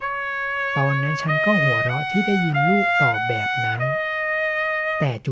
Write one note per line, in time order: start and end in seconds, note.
0.00 1.27 C#5
1.27 1.89 D#5
1.89 2.52 F#5
2.53 3.13 F5
3.13 3.76 F#5
3.79 5.05 D#5